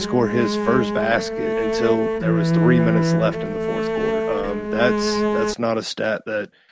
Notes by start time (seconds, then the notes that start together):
0.00 G#3
1.13 A3
2.21 E3
3.32 A3
4.46 G#3